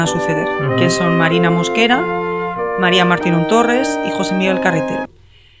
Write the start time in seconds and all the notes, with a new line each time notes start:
0.00 B3 D4 G4 D5
0.62 C4
0.68 D#5
1.28 A3 F4 F5
1.89 F3 F4 A4
2.56 A#3 A#4 D5
3.17 D#4 G5
3.80 D4
4.42 C4 C5 G#5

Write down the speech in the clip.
a suceder, que son Marina Mosquera, María Martínón Torres y José Miguel Carretero.